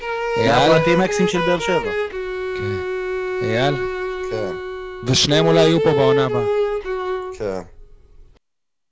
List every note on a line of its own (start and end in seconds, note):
0.00 0.51 A#4
0.51 1.04 B4
1.06 1.33 G#4
1.33 1.58 B4
1.58 1.84 A#4
1.84 2.10 G#4
2.11 5.27 F#4
5.28 5.77 G#4
5.77 6.28 A4
6.28 6.81 G#4
6.84 7.37 F#4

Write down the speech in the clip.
זה אייל? הבועטים אקסים של באר שבע. כן. אייל? כן, ושניהם אולי יהיו פה בעונה הבאה. כן.